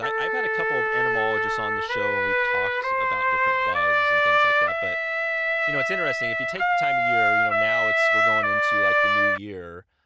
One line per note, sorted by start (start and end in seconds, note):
0.02 1.88 A4
1.88 2.82 B4
2.82 3.74 C5
3.74 4.67 D5
4.67 6.55 E5
6.59 7.50 F5
7.50 8.42 E5
8.42 9.36 D5